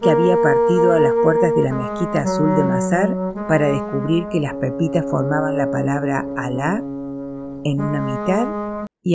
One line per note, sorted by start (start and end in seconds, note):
0.01 1.67 A#3
1.68 2.22 G#3
2.22 3.33 F#3
3.33 4.43 G#3
4.43 7.77 C#3
7.77 8.87 G#3